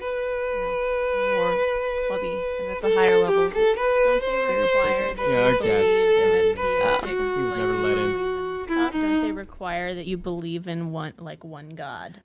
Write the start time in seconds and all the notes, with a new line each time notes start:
0.00 B4
2.82 A4
3.27 G4
3.54 A4
3.76 B4
4.21 C5
5.17 B4
5.61 A4
6.56 B4
7.03 F#4
8.68 E4
8.91 D#4